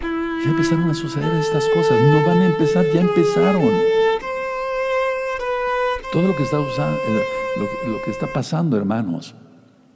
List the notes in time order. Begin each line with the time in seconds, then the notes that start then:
0.02 E4
1.21 A4
3.01 G#4
3.59 A4
4.21 C5
5.39 B4
6.03 C5